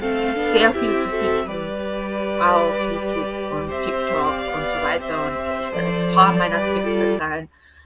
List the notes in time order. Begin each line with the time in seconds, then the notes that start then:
0.00 A3 C4 A4 F5
0.34 B3 D4
0.73 C4 E4 G4 E5
1.08 F#4 A4
1.45 G3 G4 B4 D5
3.67 C4 C5 E5
4.23 D5 F5
4.45 B3
4.98 C4 C5 E5
5.71 F3 A4 D5
6.46 G3 G4 B4
6.83 F4 A4